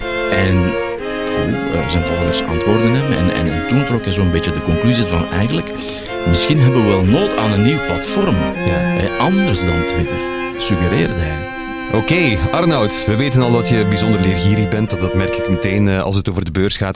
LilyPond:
<<
  \new Staff \with { instrumentName = "violin" } { \time 4/4 \tempo 4 = 121 f''4 cis''4 dis''4 f''4~ | f''4 cis''4 dis''4 f''4 | dis''1~ | dis''16 f''4 cis''4 dis''4 f''8.~ |
f''16 dis''4 gis''4 g''4 f''8.~ | f''16 gis''4 g''2~ g''8.~ | g''2. f''4~ | f''2 d''2 | }
  \new Staff \with { instrumentName = "violin" } { \time 4/4 c''4 ais'4 gis'4. ais'8 | c''4 ais'4. gis'4.~ | gis'1~ | gis'16 c''4 ais'4 gis'4.~ gis'16~ |
gis'8. ais'8 c''4 cis''8 c''8 ais'8.~ | ais'16 c''4 cis''4 c''4.~ c''16~ | c''1~ | c''2 ais'2 | }
  \new Staff \with { instrumentName = "viola" } { \time 4/4 f'2 dis'4 cis'4 | c'4 f'4 dis'4. cis'8 | c'1~ | c'16 f'2 dis'4 cis'8.~ |
cis'16 c'4 f'2~ f'8.~ | f'2.~ f'16 e'8.~ | e'2. a'4~ | a'2 f'2 | }
  \new Staff \with { instrumentName = "cello" } { \time 4/4 a4 ais4 c'4 cis'4 | a4 ais4 c'4 cis'4 | gis1~ | gis16 a4 ais4 c'4 cis'8.~ |
cis'16 gis8 g8 f4 ais8 c'8 cis'8.~ | cis'16 c'4 ais4 c'4.~ c'16~ | c'2. f4~ | f2 ais2 | }
>>